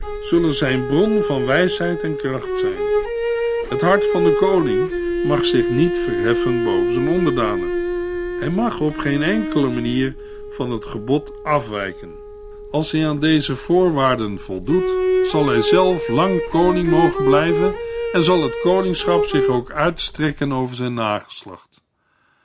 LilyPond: \new Staff \with { instrumentName = "viola" } { \time 4/4 \tempo 4 = 98 gis'1 | fis'8 gis'8 ais'4 gis'4. fis'8 | f'1~ | f'2~ f'8 dis'4.~ |
dis'8 gis'2.~ gis'8~ | gis'1 | fis'4 gis'4 ais'4 dis'8 f'8 | g'8 gis'8 ais'2 gis'8 g'8 | }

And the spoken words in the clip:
zullen zijn bron van wijsheid en kracht zijn. Het hart van de koning mag zich niet verheffen boven zijn onderdanen. Hij mag op geen enkele manier van het gebod afwijken. Als hij aan deze voorwaarden voldoet, zal hij zelf lang koning mogen blijven en zal het koningschap zich ook uitstrekken over zijn nageslacht.